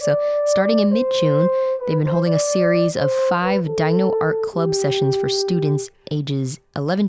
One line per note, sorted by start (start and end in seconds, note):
0.00 0.91 D5
0.91 1.79 C5
1.79 2.02 B4
2.04 2.25 C5
2.25 2.94 D5
2.95 3.40 C5
3.41 3.64 B4
3.65 4.53 A4
4.53 5.89 G4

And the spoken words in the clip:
So, starting in mid June, they've been holding a series of five Dino Art Club sessions for students ages 11